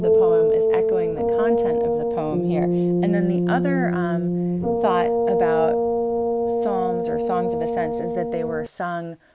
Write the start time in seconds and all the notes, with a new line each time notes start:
0.00 A3
1.16 A#3
2.31 F3
4.63 A#3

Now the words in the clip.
the poem is echoing the content of the poem here. And then the other um, thought about psalms or songs of ascents is that they were sung